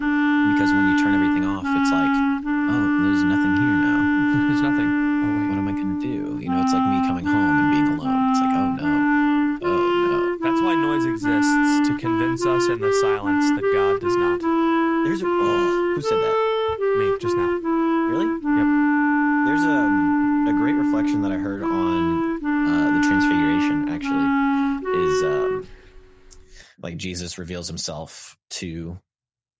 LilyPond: \new Staff \with { instrumentName = "clarinet" } { \time 4/4 \tempo 4 = 75 d'2 cis'4 d'4~ | d'1 | c'4 d'4 c'4 d'4 | f'4 e'4 d'4 e'8 f'8 |
g'8 d'8 g'8 f'8 e'4 f'4 | a'4 g'8 f'8 e'4 d'4~ | d'2. e'4 | d'2 cis'4 fis'4 | }